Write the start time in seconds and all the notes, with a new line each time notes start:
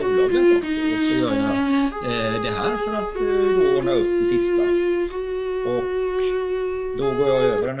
0.00 F#4
0.29 F4
0.62 D#4
1.26 C#4
1.91 G#4
3.15 F#4
3.82 F4
5.10 F#4
7.01 G#4